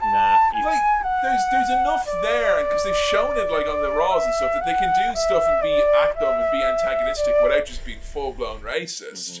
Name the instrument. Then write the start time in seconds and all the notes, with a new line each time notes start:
flute
0.00 A5
0.52 G#5
1.02 F#5
2.05 D5
4.09 E5
4.60 F#5
5.14 E5
5.61 D5
6.15 E5
7.16 D5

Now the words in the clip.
Nah. He's, like there's there's enough there and because they've shown it like on the raws and stuff that they can do stuff and be at them and be antagonistic without just being full blown racist.